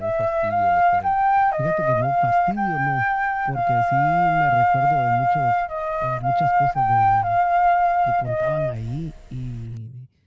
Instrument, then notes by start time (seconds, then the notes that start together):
flute
0.00 E5
0.50 F5
1.03 G5
1.52 D#5
2.02 F5
2.56 G5
3.53 F5
5.68 D#5
6.22 F5
6.74 G5
7.23 F5
8.24 D#5